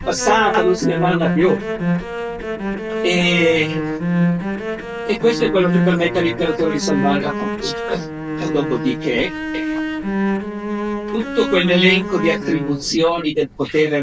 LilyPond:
\new Staff \with { instrumentName = "cello" } { \time 4/4 \tempo 4 = 150 c'8 b8 a4 e4 f8 g8 | a8 f8 ais4 a8 g8 a4 | ais4 dis4 f4 g8 a8 | ais4 dis4 f4 ais,4 |
ais8 gis8 g4 gis4 ais4 | dis2. dis'4~ | dis'4 g4 gis2 | cis'4 fis4 gis4 cis4 | }